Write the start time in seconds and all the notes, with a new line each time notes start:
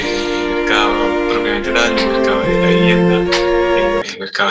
0.00 A#3 D4 F4 A#4
1.62 A3 C4 C5
2.03 G4
2.44 F3 F4 A4
3.25 A#3 A#4 C#5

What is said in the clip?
el, mercado propiamente tal, el mercado de la vivienda, el, mercado